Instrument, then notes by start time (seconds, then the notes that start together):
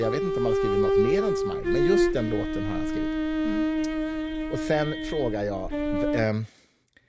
viola
0.00 G4
1.63 F4
2.14 D#4
5.70 D4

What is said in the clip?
jag vet inte om han har skrivit något mer än Smile, men just den låten har han skrivit. Och sen frågar jag, ehm,